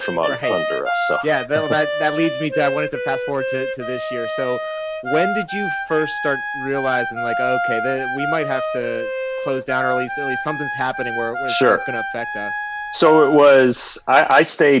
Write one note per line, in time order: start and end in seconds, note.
0.00 0.21 C5
0.22 0.41 D5
0.41 0.83 D#5
0.84 1.26 F5
1.28 1.49 D#5
1.49 2.50 D5
2.50 2.92 C5
2.92 3.34 B4
3.36 3.78 C5
3.79 5.03 D#5
5.03 5.45 F5
5.47 5.87 G5
5.87 6.71 G#5
6.72 7.14 G5
7.14 7.97 F5
7.97 8.17 G5
8.17 8.37 F5
8.37 8.79 D#5
8.79 9.63 C5
9.67 10.06 F5
10.06 10.46 G5
10.46 10.88 G#5
10.92 11.32 G5
11.32 11.74 F5
11.75 12.16 G5
12.16 12.99 G#5
12.99 13.41 F5